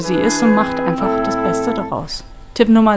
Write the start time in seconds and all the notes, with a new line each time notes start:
0.00 E3 D4 G#4 B4
0.50 C4
0.96 A2 E4 A4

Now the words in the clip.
sie ist und macht einfach das Beste daraus. Tipp Nummer